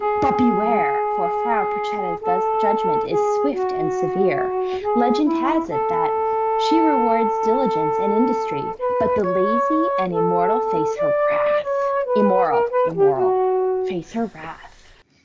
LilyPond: \new Staff \with { instrumentName = "saxophone" } { \time 4/4 \tempo 4 = 137 gis'1~ | gis'4 a'2 gis'4 | fis'2. gis'4 | e'4 a'2.~ |
a'1 | b'4 cis''2 a'4~ | a'4 d''4. cis''4 b'8~ | b'8 ais'8 b'8 g'8 fis'2 | }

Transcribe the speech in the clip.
But beware, for Frau thus judgment is swift and severe. Legend has it that she rewards diligence and industry, but the lazy and immortal face her wrath. Immoral, immoral, face her wrath.